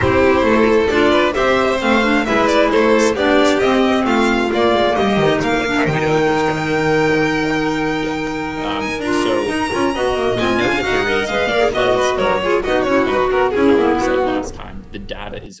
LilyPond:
<<
  \new Staff \with { instrumentName = "violin" } { \time 4/4 \tempo 4 = 133 c''2 d''4 e''4 | f''4 e''8 d''8 c''4 d''4 | dis''4 f''4 d''4 dis''4 | f''4 g''2.~ |
g''2.~ g''8 gis''8 | ais''2. gis''4 | fis''4 f''4 dis''4 cis''4 | dis''8 cis''8 b'8 ais'8 gis'4 fis'4 | }
  \new Staff \with { instrumentName = "violin" } { \time 4/4 g'4 a'4. b'8 c''4~ | c''4 b'4 a'4 g'4~ | g'4 f'2 g'4 | ais'1~ |
ais'1~ | ais'2 dis''4. f''8~ | f''8 dis''4 d''8 dis''8 b'8 ais'8 gis'8 | fis'2 e'4. dis'8 | }
  \new Staff \with { instrumentName = "clarinet" } { \time 4/4 e'2 f'4 g'4 | c'8 d'8 e'2 d'4 | c'2 ais4. dis'8~ | dis'8 d'8 dis'2.~ |
dis'1 | f'4 dis'8 f'8 fis'4 f'4 | fis'8 ais'8 b'8 ais'16 gis'16 fis'4. f'8 | dis'8 e'8 fis'4 cis'8 b4. | }
  \new Staff \with { instrumentName = "double bass" } { \time 4/4 c'4 a4 d'4 c'4 | a4 gis4 a4 b4 | c'4 a4 ais8 gis8 g8 dis8 | ais4 dis2.~ |
dis2. dis'4 | d'4 dis'8 cis'8 b8 ais8 c'8 d'8 | dis'4 gis8 ais8 b4 fis4 | b8 cis'8 dis'8 b8 cis'8 ais8 b4 | }
>>